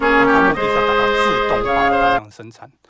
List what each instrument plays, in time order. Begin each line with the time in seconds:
0.00 bassoon A#3, clarinet C#4, oboe G#4, flute C#5
0.26 oboe G4
0.53 bassoon G#3, clarinet G#4, oboe C5, flute D#5
1.64 bassoon C#3, oboe C#5, flute F5
1.91 oboe C5